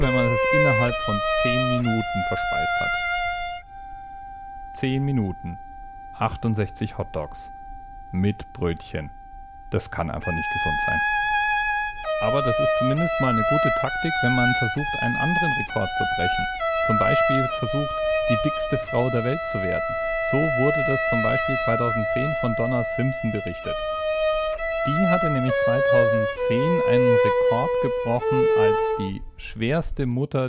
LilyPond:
\new Staff \with { instrumentName = "violin" } { \time 4/4 \tempo 4 = 66 c''4 dis''4 f''2 | g''1~ | g''2.~ g''16 gis''8.~ | gis''4~ gis''16 dis''4 e''4 fis''8.~ |
fis''16 gis''4 fis''4 e''4 dis''8.~ | dis''8. e''2.~ e''16~ | e''2 dis''4 e''4 | cis''4 b'2 a'4 | }